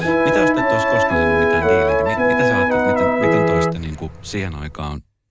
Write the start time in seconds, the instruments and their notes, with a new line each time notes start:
0.00 tuba E4, trombone E4, horn B4, trumpet G#5
0.31 tuba D#4
0.57 tuba C#4, horn C#5, trumpet A5
1.09 tuba B3, horn G#4, trumpet G#5
1.61 tuba A3, horn C#5, trumpet F#5
1.88 trumpet G#5
2.05 trumpet A5
2.16 tuba B3, horn B4, trumpet G#5
2.68 trombone D#4, trumpet F#5
2.95 trumpet E5
3.20 tuba E3, trombone G#4